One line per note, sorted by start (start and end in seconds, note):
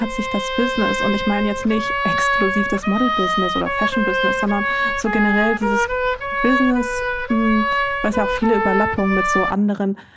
0.00 1.67 C5
1.68 2.80 C#5
2.82 3.64 D#5
3.64 3.91 C#5
3.91 4.47 C5
4.47 5.03 C#5
5.03 5.59 G#4
5.61 5.88 A#4
5.88 6.16 B4
6.20 6.74 C#5
6.74 7.28 B4
7.28 8.12 C#5
8.12 8.40 B4
8.41 8.97 A4
8.97 9.53 D5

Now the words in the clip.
hat sich das Business, und ich meine jetzt nicht exklusiv das Model-Business oder Fashion-Business, sondern so generell dieses Business hm, was ja auch viele Überlappungen mit so anderen